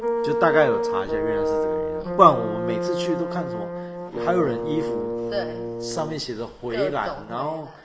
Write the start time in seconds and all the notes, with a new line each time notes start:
0.00 A#3
1.06 D#3
2.04 F3
4.12 A#2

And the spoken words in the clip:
就大概有查一下，原来是这个原因。不然我们每次去都看什么，还有人衣服对，上面写着回各蓝种，然后